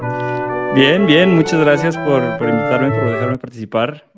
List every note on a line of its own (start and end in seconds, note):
0.00 0.48 B2
0.00 0.96 D4
0.00 0.95 F#4
0.00 0.48 B4
0.48 0.96 B3
0.48 0.96 D5
0.95 1.19 A3
0.95 1.43 C#4
0.95 1.67 A4
0.95 1.42 E5
1.21 1.44 G3
1.42 1.67 F#3
1.42 1.94 D4
1.42 1.90 F#5
1.67 2.38 E3
1.67 1.93 B4
1.92 2.39 E4
1.92 2.40 C#5
1.92 2.40 G5
2.39 2.86 D3
2.39 3.10 A4
2.39 2.87 D5
2.39 2.87 F5
2.87 3.35 A2
2.87 3.35 C#5
2.87 3.35 E5
3.10 3.34 G4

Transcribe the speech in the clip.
Bien, bien, muchas gracias por, por invitarme, por dejarme participar.